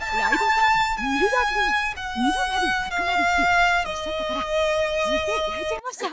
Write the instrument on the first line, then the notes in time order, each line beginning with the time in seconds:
violin
0.00 A5
0.97 G#5
1.96 F#5
2.90 F5
3.84 D#5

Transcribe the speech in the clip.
ライドさん煮るなり煮るなり焼くなりっておっしゃったから煮て焼いちゃいました。